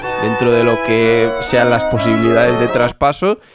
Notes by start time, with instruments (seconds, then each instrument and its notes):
0.00 double bass D#4, trombone F#4, horn B4, violin A5
0.49 trombone E4, double bass E4, violin G#5
0.99 double bass A#3, horn C#5, violin F#5
1.45 double bass C4, trombone D#4, horn D#5
1.95 double bass C#4, trombone E4, violin E5
2.20 trombone G#4, horn C#5
2.43 double bass F#3, trombone A4, violin D#5
2.66 trombone D#4, horn C5, violin E5
2.77 horn A#4, violin F#5